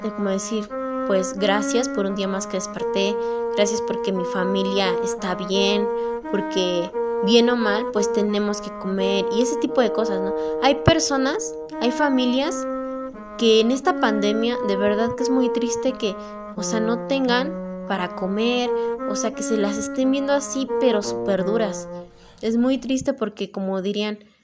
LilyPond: \new Staff \with { instrumentName = "bassoon" } { \time 4/4 \tempo 4 = 87 gis4 c'4 cis'4 gis4 | ais2 b4 ais8 gis8 | ais4 dis'4 ais4 b8 ais8 | gis4 ais4 dis2~ |
dis4 dis'4 c'4 gis4 | cis'4 b4 ais4 gis4 | f4 fis4 gis4 ais8 c'8 | cis'4 gis4 ais8 ais,8 f4 | }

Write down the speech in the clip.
Es como decir, pues gracias por un día más que desperté, gracias porque mi familia está bien, porque bien o mal, pues tenemos que comer y ese tipo de cosas, ¿no? Hay personas, hay familias que en esta pandemia de verdad que es muy triste que, o sea, no tengan para comer, o sea, que se las estén viendo así, pero súper duras. Es muy triste porque, como dirían,